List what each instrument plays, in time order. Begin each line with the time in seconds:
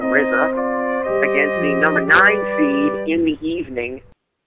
0.00 tuba C4, trombone D#4, horn C5, trumpet D#5
0.55 trombone F4, trumpet D5
1.03 tuba G3, trombone G4, trumpet D#5
1.56 tuba F3
2.07 tuba G3, horn B4, trumpet D5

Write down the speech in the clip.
RZA, against the number nine seed, In the Evening,